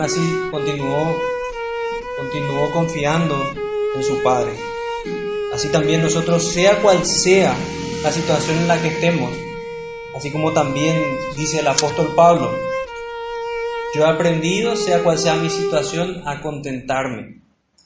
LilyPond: \new Staff \with { instrumentName = "violin" } { \time 4/4 \tempo 4 = 119 fis'4 gis'8 b'4. ais'4 | b'2 cis''4 gis'4~ | gis'4 ais'4 gis'2~ | gis'4 c''4 ais'2~ |
ais'1~ | ais'8 c''2 ais'4.~ | ais'8 c''4 ais'2~ ais'8~ | ais'4 gis'4 g'2 | }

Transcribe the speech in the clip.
así continuó continuó confiando en su Padre. Así también nosotros, sea cual sea la situación en la que estemos, así como también dice el apóstol Pablo, yo he aprendido, sea cual sea mi situación, a contentarme.